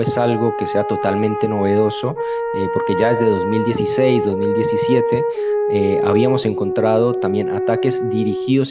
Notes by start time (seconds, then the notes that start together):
0.02 G#4
2.15 A#4
3.75 G#4
4.29 A#4
5.34 G#4
6.42 F#4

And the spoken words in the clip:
es algo que sea totalmente novedoso, eh, porque ya desde 2016, 2017, eh, habíamos encontrado también ataques dirigidos